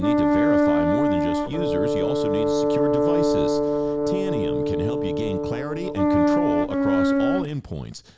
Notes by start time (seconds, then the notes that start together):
0.00 D4
1.51 D3
5.94 D4
6.68 C#4